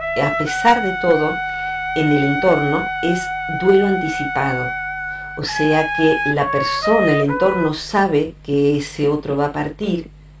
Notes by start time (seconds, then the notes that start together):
0.00 E5
0.45 F#5
5.46 G#5
6.37 C#5
6.81 D#5
7.28 B4